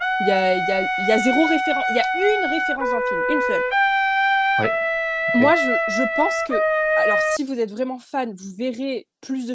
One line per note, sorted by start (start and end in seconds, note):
0.00 2.77 F#5
2.79 3.71 B4
3.71 4.63 G5
4.63 6.47 E5
6.50 7.37 D#5